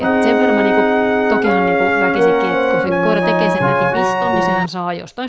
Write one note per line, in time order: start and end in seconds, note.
0.00 1.43 C4
0.00 1.43 D#4
0.00 2.18 G#4
0.00 1.44 F#5
1.43 2.14 C#4
1.43 3.21 C#4
1.43 2.14 F5
2.14 2.85 A#3
2.14 2.52 A#4
2.14 2.86 F#5
2.52 2.85 C5
2.85 3.56 F3
2.85 4.64 C#5
2.85 3.95 G#5
3.21 3.57 D#4
3.60 3.95 C#3
3.60 3.92 F4
3.92 4.31 F#3
3.92 4.63 F#4
3.92 4.66 A#5
4.31 4.66 F3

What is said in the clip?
Et sen verran mä niinku, tokihan niinku väkisikin, että kun se koira tekee sen nätin piston, niin sehän saa jostain